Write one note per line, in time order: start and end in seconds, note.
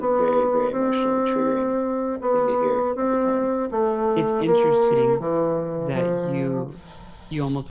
0.00 0.71 B3
0.71 2.19 C4
2.21 2.95 B3
2.95 3.69 C4
3.71 4.45 A3
4.45 5.19 A#3
5.19 5.93 E3
5.93 6.67 F3